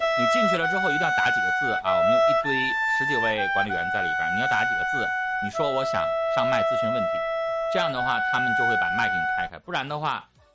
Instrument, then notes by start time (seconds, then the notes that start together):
clarinet
0.00 E5
0.60 F#5
1.83 E5
2.43 A5
3.35 G5
3.68 F#5
5.52 E5
7.94 F#5